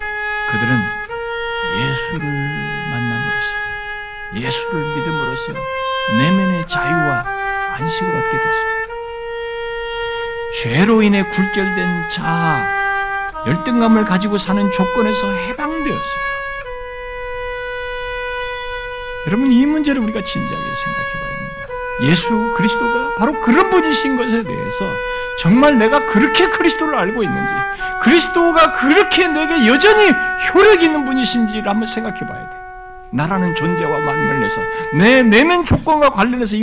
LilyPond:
\new Staff \with { instrumentName = "oboe" } { \time 4/4 \tempo 4 = 54 gis'4 ais'4 gis'2 | ais'4 c''4 f'8 g'8 a'4 | ais'2 gis'4 g'4 | dis'4 b'4 cis''4 b'4~ |
b'2 cis''4. b'8 | ais'4 a'4 b'4 a'4~ | a'8 g'8 fis'2.~ | fis'2 a'2 | }